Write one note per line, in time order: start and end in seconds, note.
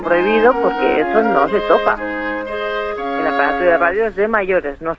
0.00 0.49 G#3
0.00 0.50 D#4
0.00 0.49 C5
0.00 0.50 G#5
0.49 0.75 A#3
0.49 0.74 C#4
0.49 0.98 A#4
0.49 0.98 F#5
0.74 1.00 C4
0.74 0.98 D#4
0.98 1.49 C#4
0.98 1.22 F4
0.98 1.22 G#4
0.98 1.47 F5
1.22 1.49 G4
1.22 1.46 A#4
1.46 2.95 G#3
1.46 1.95 G#4
1.46 1.95 C5
1.46 1.97 D#5
1.95 2.44 D#4
1.95 2.45 G#4
1.95 2.47 C5
2.45 3.94 G#4
2.45 2.94 C5
2.45 2.96 D#5
2.96 3.94 C#4
2.96 3.94 C#5
2.96 3.94 F5